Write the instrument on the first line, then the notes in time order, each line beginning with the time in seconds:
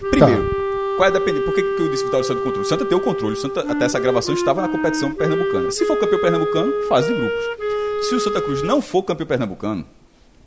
clarinet
0.00 G4
3.63 D4
3.93 G4
4.24 F4
4.53 D#4
5.15 G4
5.75 G#4
6.96 A#4
7.58 G#4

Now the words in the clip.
Primeiro, Tá. qual é a dependência? Por que, que eu disse Vitória saiu do controle? Santa tem o controle. Santa, até essa gravação, estava na competição pernambucana. Se for campeão pernambucano, fase de grupos. Se o Santa Cruz não for campeão pernambucano,